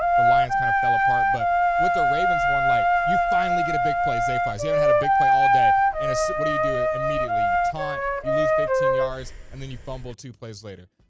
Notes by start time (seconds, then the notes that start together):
0.00 F5
0.48 G5
1.38 F5
4.58 D5
5.02 G5
5.92 D#5
7.27 F5
7.76 C#5
8.23 D#5
8.67 C5